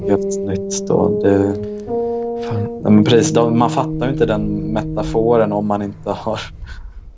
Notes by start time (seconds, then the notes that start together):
0.00 G3
0.92 G#3
1.87 A#3
2.80 D#3